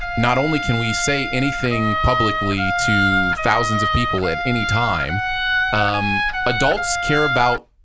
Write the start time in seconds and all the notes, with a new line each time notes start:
0.00 F5
1.70 D#5
2.57 F5
3.36 D#5
4.22 F5
5.07 F#5
5.93 G#5
6.32 F#5
6.76 F5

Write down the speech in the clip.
not only can we say anything publicly to thousands of people at any time, um, adults care about